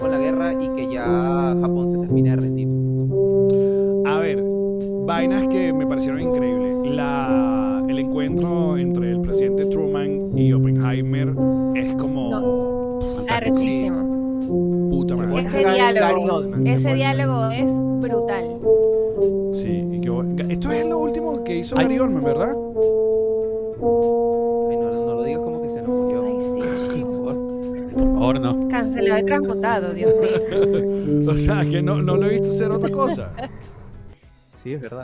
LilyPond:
\new Staff \with { instrumentName = "tuba" } { \time 4/4 \tempo 4 = 58 c'4 f4 c4 g4~ | g4 c'4 b4 c'4 | f4 g4 c4 c'4 | b4 c'4 f4 g4 |
c4 c'8 ais8 a8 g8 f4 | ais4 c'8 ais8 a4 ais4~ | ais4 b2 c'4 | g4 a8 g8 d4 g4 | }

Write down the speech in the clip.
con la guerra y que ya Japón se termine de rendir. A ver, vainas que me parecieron increíbles. La, el encuentro entre el presidente Truman y Oppenheimer es como... Arrechísimo. Puta madre. Ese Gary- diálogo, ese diálogo es brutal. Sí, y que, esto es lo último que hizo. Gary Oldman, ¿verdad? Ay, no, no lo digas como que se nos murió. Ay, sí, por chico. favor. Por favor, no. Cancelado y transmutado, Dios mío. O sea, que no, no lo he visto hacer otra cosa. Sí, es verdad.